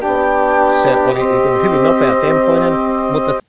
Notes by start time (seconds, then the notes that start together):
0.00 B3 D4 G4 G5
1.13 C4 D#5